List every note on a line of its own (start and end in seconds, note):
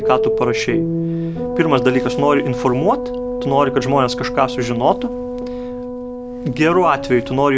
0.00 0.67 A3
0.67 1.35 E3
1.35 6.72 B3
6.72 7.39 C#4